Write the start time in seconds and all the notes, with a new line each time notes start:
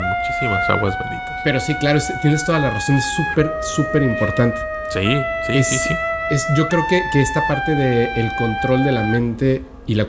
0.00 F5
0.85 F#5
2.52 G#5
3.37 D#5
5.04 E5
6.70 A5
7.52 G5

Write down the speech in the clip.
Muchísimas aguas benditas. Pero sí, claro. tienes toda la razón. Es súper, súper importante. Sí, sí, sí, sí. Es, yo creo que, que esta parte del el control de la mente y la